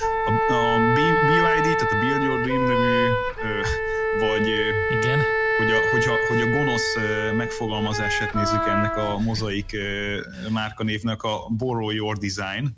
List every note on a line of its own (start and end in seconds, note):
0.00 2.48 A4
2.48 3.31 B4
3.36 7.91 A4
7.91 8.32 G#4
8.34 9.17 E4